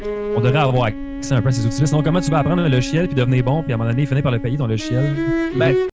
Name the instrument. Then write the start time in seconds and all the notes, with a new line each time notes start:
viola
0.00 G#3
0.74 C#4
4.79 D#4
5.14 E4
5.51 F#4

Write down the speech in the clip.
on devrait avoir accès un peu à ces outils-là. Sinon, comment tu vas apprendre un logiciel puis devenir bon, puis à un moment donné, finir par le payer ton logiciel? Ben,